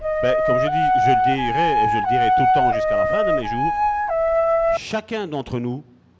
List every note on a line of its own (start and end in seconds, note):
0.00 0.66 D#5
0.66 1.34 F#5
1.36 2.04 G#5
2.04 2.72 F#5
2.72 3.40 D#5
3.42 4.09 G#5
4.09 4.77 E5